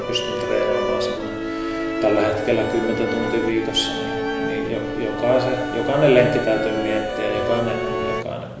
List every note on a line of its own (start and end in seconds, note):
0.00 1.17 B3
0.00 1.15 F#4
0.00 1.18 B4
0.00 1.18 D5
1.15 2.35 C#4
1.15 2.33 E4
1.15 7.06 A4
1.15 2.36 E5
2.35 3.52 B3
2.35 3.52 D4
2.35 3.53 F#5
3.52 4.72 A3
3.52 4.69 C#4
3.52 4.72 G5
4.69 6.46 D4
4.69 8.23 F#5
6.46 7.05 C#4
6.46 7.05 E4
7.05 7.64 B3
7.05 8.23 F#4
7.05 7.65 D5
7.65 8.23 A3
7.65 8.23 C#5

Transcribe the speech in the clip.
pystyn treenaamaan semmoinen tällä hetkellä 10 tuntia viikossa, niin, niin jokaisen, jokainen lenkki täytyy miettiä, jokainen, jokainen.